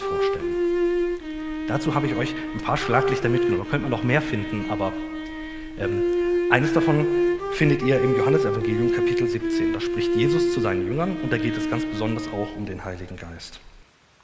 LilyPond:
\new Staff \with { instrumentName = "viola" } { \time 4/4 \tempo 4 = 150 g'4 f'2 dis'4~ | dis'2. g'4 | f'4 dis'2.~ | dis'2~ dis'8 f'4.~ |
f'8 e'4 f'4 g'8 f'8 g'8~ | g'4. f'2 e'8~ | e'8 f'2. dis'8~ | dis'1 | }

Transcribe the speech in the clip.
vorstellen? Dazu habe ich euch ein paar Schlaglichter mitgenommen. Da könnte man noch mehr finden, aber ähm, eines davon findet ihr im Johannesevangelium Kapitel 17. Da spricht Jesus zu seinen Jüngern und da geht es ganz besonders auch um den Heiligen Geist.